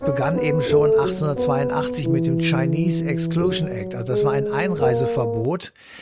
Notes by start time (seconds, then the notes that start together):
0.01 C#4
0.35 B3
0.69 A3
1.03 F#3
1.36 B3
2.03 E3
3.41 F#3
4.08 G#3
4.79 A#3